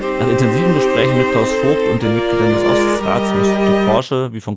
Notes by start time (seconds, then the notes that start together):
0.00 C4 D#4 G4 C5
1.49 A4
1.98 A#3 F4 A#4 D5
2.52 G#3
2.97 G3 G4 D#5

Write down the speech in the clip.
Nach intensiven Gesprächen mit Klaus Vogt und den Mitgliedern des Aufsichtsrats möchte Porsche, wie von